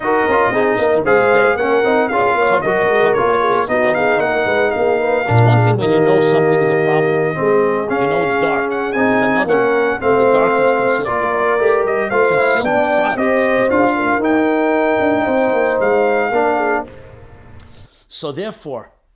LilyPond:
<<
  \new Staff \with { instrumentName = "trumpet" } { \time 4/4 \tempo 4 = 114 dis''2 f''4 fis''4 | f''4 dis''4 cis''4 dis''8 f''8 | fis''4 f''2 dis''4~ | dis''2. f''4~ |
f''8 fis''8 gis''4 fis''4 f''4~ | f''4 d''4. dis''8 f''4 | g''4 dis''4 f''4 g''4~ | g''2 f''2 | }
  \new Staff \with { instrumentName = "horn" } { \time 4/4 ais'4 gis'8 ais'8 c''4 ais'4 | gis'8 cis''8 ais'4. gis'8 fis'8 gis'8 | ais'8 b'8 gis'8 b'8 ais'8 gis'8 g'4~ | g'2 gis'2~ |
gis'2 ais'4 c''4~ | c''4 ais'2 c''4 | d''4 c''4. ais'4.~ | ais'4 c''2 ais'8 gis'8 | }
  \new Staff \with { instrumentName = "trombone" } { \time 4/4 fis'8 f'8 dis'4 gis'4 cis'8 dis'8 | f'4 fis'4 f'4 dis'4~ | dis'2 d'4 ais4~ | ais2 c'4 cis'4~ |
cis'4 dis'4 cis'4 c'4~ | c'4 f'4 g'4 f'8 e'8 | d'4 g'4 f'4 dis'4~ | dis'2. d'4 | }
  \new Staff \with { instrumentName = "tuba" } { \time 4/4 dis'8 cis'8 c'8 ais8 gis4 ais8 c'8 | cis'8 ais8 fis8 gis8 ais4 b4 | ais8 gis8 ais4 ais,4 dis4~ | dis2 gis4 cis'4~ |
cis'4 c'4 ais4 a4~ | a4 ais4 a8 g8 a4 | b4 c'4 d'4 dis'4~ | dis'8 d'8 c'8 ais8 gis4 ais4 | }
>>